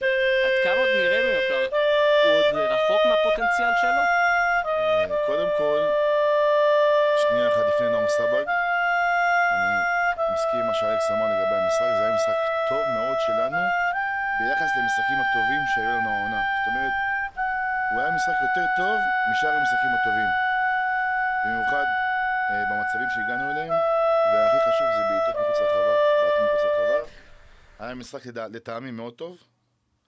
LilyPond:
\new Staff \with { instrumentName = "clarinet" } { \time 4/4 \tempo 4 = 71 c''2 d''4 dis''4 | f''4. dis''8 d''2~ | d''2 f''2 | e''1 |
f''8 g''2.~ g''8~ | g''8 fis''2.~ fis''8~ | fis''1 | e''2 d''2 | }